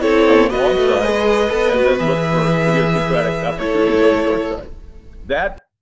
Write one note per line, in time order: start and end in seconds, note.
0.00 0.51 C4
0.00 0.49 E4
0.00 0.49 A4
0.00 0.49 C#5
0.49 0.76 B3
0.49 0.99 F#4
0.49 3.57 B4
0.49 1.97 D#5
0.76 1.00 A3
1.00 1.49 G#3
1.00 1.49 G#4
1.49 1.99 B3
1.49 1.73 A4
1.73 1.98 F#4
1.98 3.59 E3
1.98 3.58 G#4
1.98 3.58 E5
3.58 4.57 A3
3.58 4.58 E4
3.58 4.58 A4
3.58 4.56 C#5